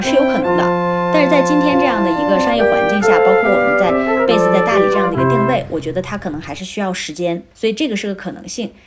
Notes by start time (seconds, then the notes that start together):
0.00 C4 E4 C5 G5
0.43 F3 F4 A5
1.72 F4
1.94 E4
2.15 D4 D5
2.33 C4
2.57 A#3 G4 G5
3.00 A3 A4 C5 F5
3.43 B3 G4 D5
3.87 C4 E5
4.06 A4 C5
4.17 A#4
4.26 F3 A4 D5
4.70 G3 G4 B4
4.93 F4
5.12 C3 E4 G4 C5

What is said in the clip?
是有可能的。但是在今天这样的一个商业环境下，包括我们在贝斯在大理这样的一个定位，我觉得它可能还是需要时间，所以这个是个可能性，